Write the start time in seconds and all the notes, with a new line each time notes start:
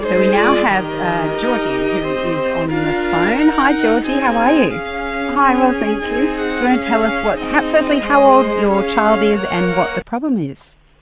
0.00 G#3 D#4 G#4 C5
0.34 F4 D5
0.67 D#3 G4 A#4 D#5
1.36 D#4
2.02 C4 C5
2.67 D4 F4 A#4 F5
3.34 D#4 F#5
4.03 C4 G#4 G#5
4.69 C#4 F5
5.38 G#5
6.00 C4 D#4
6.36 F#5
6.68 C#4 F5
7.33 C4 D#4 D#5
8.00 G#3 G#4 C5
8.67 C#4 C#5
8.73 F5
9.34 A#3 A#4 F#5